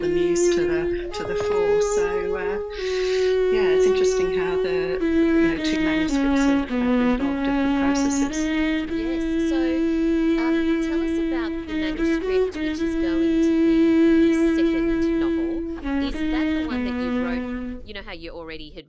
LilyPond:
\new Staff \with { instrumentName = "viola" } { \time 4/4 \tempo 4 = 108 f'2 gis'2~ | gis'4 fis'2.~ | fis'4 e'4 dis'4 cis'4 | b4 cis'2 dis'4 |
e'1~ | e'4 dis'8 e'8 fis'8 dis'8 e'4~ | e'1~ | e'8 cis'8 dis'4 b2 | }